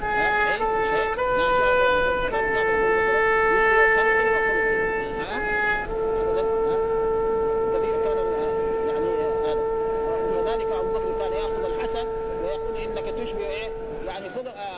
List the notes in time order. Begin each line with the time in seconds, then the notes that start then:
0.00 G#4
0.58 A4
1.17 B4
2.31 A4
5.29 G#4
5.88 A4